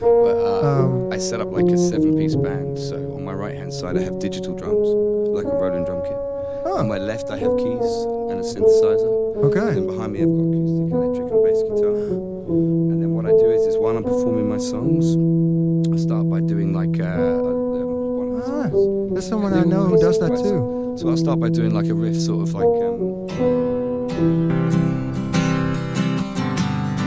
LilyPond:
\new Staff \with { instrumentName = "tuba" } { \time 4/4 \tempo 4 = 77 ais4 fis4 f8 dis8 cis4~ | cis4 fis4 gis4 cis'4~ | cis'4. b8 ais4 a4 | gis8 fis8 e4 b8 a8 gis8 fis8 |
e4 a4 b4 e4~ | e2 b2 | g8 fis8 e8 a8 b4 e4~ | e4 ais8 fis8 b4 e4 | }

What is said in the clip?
But uh, Um, I set up like a seven-piece band. So on my right-hand side, I have digital drums, like a Roland drum kit. Oh. On my left, I have keys and a synthesizer. okay. And then behind me, I've got acoustic, electric, and bass guitar. And then what I do is, is while I'm performing my songs, I start by doing like uh, a, um, one of the Ah. songs. There's someone I know who does that too. So I'll start by doing like a riff, sort of like. Um,